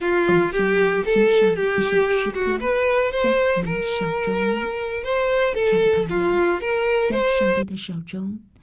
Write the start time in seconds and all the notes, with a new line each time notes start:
0.00 F4
0.52 G4
1.05 A4
1.56 G4
2.33 F#4
2.60 B4
3.11 C5
3.65 A#4
5.03 C5
5.54 A4
6.09 F4
6.60 A#4
7.11 C5